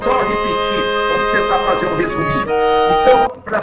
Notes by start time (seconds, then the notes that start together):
0.00 G#3 G#4 C5 D#5
2.08 C#5
2.45 D#3 A#4 D#5 F#5
2.87 G5